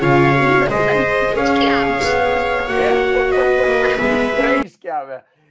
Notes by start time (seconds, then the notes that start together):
0.00 C#3 F4 C#5 F5
0.35 F#4
0.69 G#3 G#4 C5 D#5
1.34 C#4 C#5 F5
2.03 B3
2.67 A#3 F#4 F#5
3.31 B3 B4 D#5
3.65 A#3
3.98 G#3 B3 E5
4.35 C#4